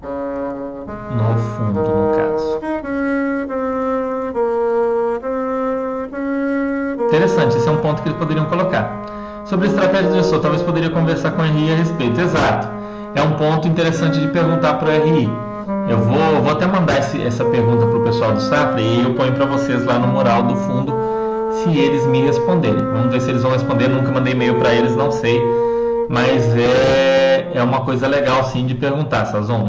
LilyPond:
\new Staff \with { instrumentName = "bassoon" } { \time 4/4 \tempo 4 = 69 cis4 gis4 dis4 dis'16 cis'8. | c'4 ais4 c'4 cis'4 | ais4 gis2 cis8 dis8 | f8 cis8 gis2. |
cis'8 c'8 ais8 gis8 g4 gis4 | ais4 c'4 cis'4 g4 | a4 ais4 c'4 cis'4 | a4 ais4 dis4 f4 | }